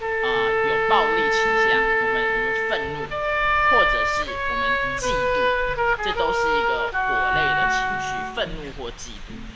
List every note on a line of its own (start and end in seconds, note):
0.00 3.08 A4
3.10 4.25 D5
4.26 5.01 C#5
5.01 5.76 B4
5.76 5.95 A#4
5.98 6.15 G#4
6.15 6.92 A#4
6.92 8.46 F#4